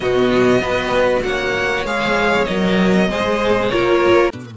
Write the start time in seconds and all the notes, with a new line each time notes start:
0.00 B2 B3 F#4 D#5
0.61 B3 F#4 B4
1.23 A#3 C#5 F#5
1.84 G#3 G#4 F5
2.44 F#3 A#4 D#5
3.09 G#3 G#4 C5
3.69 A#3 F4 A#4 C#5